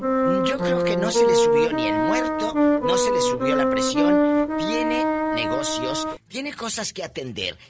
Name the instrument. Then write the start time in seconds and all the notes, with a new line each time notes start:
bassoon
0.00 C4
0.58 F3
1.12 A#3
1.70 D#4
2.53 D4
2.80 B3
3.39 C4
3.93 D4
4.47 D#4